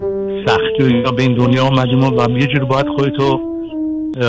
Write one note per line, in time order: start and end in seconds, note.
0.00 0.43 G3
0.43 0.90 A3
0.91 1.37 B3
1.41 1.85 C4
1.85 2.07 B3
2.07 2.30 A3
2.30 2.53 B3
2.53 2.76 C#4
2.77 3.23 D4
3.23 3.68 E4
3.68 4.14 D#4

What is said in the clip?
سختی و اینا به این دنیا آمدیم و یه جور باید خودتو